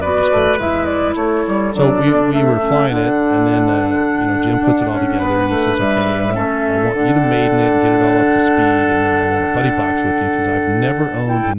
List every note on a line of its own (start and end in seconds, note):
0.00 0.31 B3
0.00 0.58 F#4
0.00 1.15 B4
0.00 0.58 D5
0.31 0.57 A3
0.57 1.15 G#3
0.57 1.73 E4
0.57 0.84 E5
0.84 1.13 D5
1.15 1.44 A3
1.15 5.18 A4
1.15 1.73 C#5
1.47 1.74 G3
1.73 2.03 F#3
1.73 2.59 D4
1.73 2.32 D5
2.05 2.32 D3
2.32 2.90 A3
2.32 2.87 E5
2.59 2.87 C#4
2.87 4.60 D3
2.87 6.32 D4
2.87 5.76 F#5
4.60 4.89 D4
4.92 5.20 C#4
5.18 5.49 B3
5.18 6.33 B4
5.49 5.78 A3
5.78 6.36 G3
5.78 6.93 E5
6.32 6.92 A3
6.32 6.89 C#4
6.32 11.53 A4
6.92 11.53 D3
6.92 11.26 D4
6.92 11.25 F#5
11.26 11.53 E4
11.26 11.53 G5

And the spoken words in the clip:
we were just kind of charging batteries. So we we were flying it and then uh, you know Jim puts it all together and he says, "Okay, I want I want you to maiden it and get it all up to speed and then I want a buddy box with you because I've never owned an